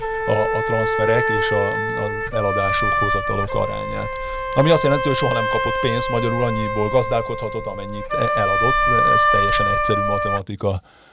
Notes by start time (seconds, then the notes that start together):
0.00 A4
2.31 D5
3.47 C5
8.09 D5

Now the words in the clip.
a, a transferek és a, az eladások, hozatalok arányát. Ami azt jelenti, hogy soha nem kapott pénzt, magyarul annyiból gazdálkodhatott, amennyit e, eladott, ez teljesen egyszerű matematika.